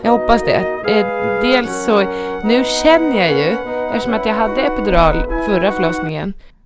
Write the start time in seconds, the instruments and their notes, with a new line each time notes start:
0.00 tuba B3, trombone D#4, horn F#4, trumpet D#5
0.39 tuba A#3
0.81 tuba G#3, trombone G#4, horn B4, trumpet F5
1.62 tuba F#3, trombone C#4, horn A#4, trumpet F#5
2.42 tuba B3, trombone D#4, horn B4
3.24 tuba A#3, trombone C#4
3.63 tuba B3, trombone D#4
4.06 tuba C#4, trombone E4
4.46 tuba D#4, trombone F#4
4.86 tuba B3, trombone D#4
5.29 tuba E4, trombone E4, trumpet G#5
5.66 tuba D#4, trombone F#4, trumpet F#5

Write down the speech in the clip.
Jag hoppas det. Eh, dels så, nu känner jag ju, eftersom att jag hade epidural förra förlossningen,